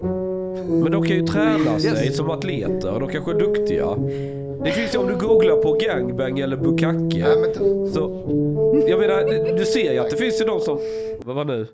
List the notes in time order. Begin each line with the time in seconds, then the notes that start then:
0.02 F#3
0.67 E3
1.32 D#3
1.96 C#3
2.66 F#3
3.28 G#3
3.96 C#3
4.59 C#4
4.92 B3
5.26 A3
5.92 F#3
6.60 E3
7.22 A3
7.58 G3
7.92 F#3
8.26 D3
8.54 A3